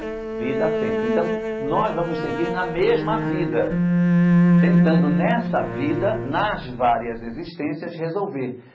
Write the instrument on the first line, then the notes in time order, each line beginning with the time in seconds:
cello
0.00 A3
1.85 A#3
2.79 D#3
3.70 F3
5.54 A#2